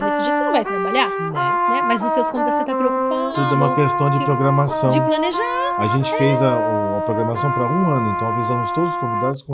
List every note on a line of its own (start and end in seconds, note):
0.00 0.65 D4
0.65 1.31 G4
1.35 2.00 F4
2.00 2.34 D#4
2.35 2.67 D4
2.67 3.34 C4
3.34 4.67 F4
4.69 5.32 D#4
5.32 5.99 F4
6.00 7.33 D#4
7.35 9.34 F4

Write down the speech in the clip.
Nesse dia você não vai trabalhar, Né? né? Mas os seus convidados você tá preocupado. Tudo é uma questão de se- programação. de planejar A gente fez a, a programação para um ano, então avisamos todos os convidados com,